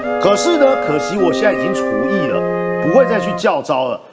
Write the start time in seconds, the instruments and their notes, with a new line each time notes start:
0.00 tuba B3, trombone G#4, horn D5, trumpet F5
1.17 tuba C4, trombone G4, horn C5, trumpet D#5
1.74 trumpet D5
2.29 tuba F3, trombone G#4, trumpet D#5
2.86 trombone F4